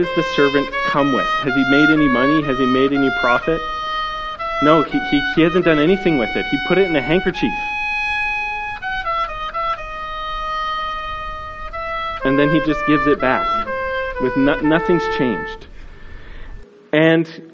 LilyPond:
\new Staff \with { instrumentName = "oboe" } { \time 4/4 \tempo 4 = 123 c''4. cis''8 dis''4 f''4 | cis''4 dis''4 f''4 dis''4~ | dis''4 e''4 fis''4 dis''8 e''8 | fis''2. gis''4~ |
gis''2 fis''8 e''8 dis''8 e''8 | dis''1 | e''4 c''4 d''4 e''4 | c''4 b'4 a'2 | }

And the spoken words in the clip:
does the servant come with? Has he made any money? Has he made any profit? No, he, he, he hasn't done anything with it. He put it in a handkerchief. And then he just gives it back with no, nothing's changed. And